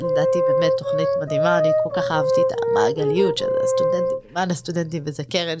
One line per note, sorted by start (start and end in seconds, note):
0.00 0.82 C5
0.82 1.24 C#5
1.27 1.90 D#5
1.90 2.11 C#5
2.12 2.54 C5
2.54 2.96 A#4
2.96 3.16 G#4
3.16 3.37 A#4
3.39 4.24 C5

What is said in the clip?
לדעתי באמת תוכנית מדהימה, אני כל כך אהבתי את המעגליות של הסטודנטים, למען הסטודנטים, וזה קרן